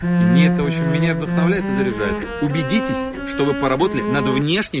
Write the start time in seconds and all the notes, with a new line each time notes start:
0.01 F3
0.61 E3
1.24 F3
1.59 G3
1.90 G#3
2.22 A#3
2.50 C4
3.16 C#4
3.80 G#3